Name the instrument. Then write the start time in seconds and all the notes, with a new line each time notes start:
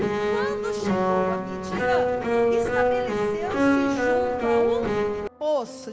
double bass
0.00 G#3
0.87 F#3
1.78 B3
2.23 A#3
2.67 B3
3.08 G#3
3.53 C#4
3.96 B3
4.40 A#3
4.85 G#3